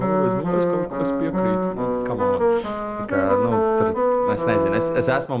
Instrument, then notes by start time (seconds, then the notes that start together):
bassoon
0.00 F#3
0.43 F3
0.89 C#3
1.32 F#3
1.74 B2
2.17 B3
2.38 A#3
2.63 G#3
3.09 C#4
3.26 B3
3.49 A3
3.93 B3
4.36 E3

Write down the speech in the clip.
vēlreiz, nu, es kaut kā piekrītu. Nu, kā, nu, tur, es nezinu, es, es esmu